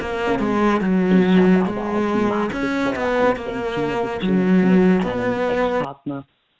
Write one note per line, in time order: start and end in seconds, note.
0.00 0.39 A#3
0.39 0.81 G#3
0.81 1.65 F#3
1.65 2.50 G#3
2.52 2.95 C#4
2.95 3.35 B3
3.35 4.20 A#3
4.22 5.02 F#3
5.02 5.85 B3